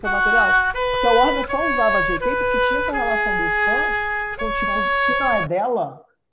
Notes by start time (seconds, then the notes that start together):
0.04 F#4
0.74 B4
1.48 C#5
2.20 B4
2.92 G#4
4.38 C#5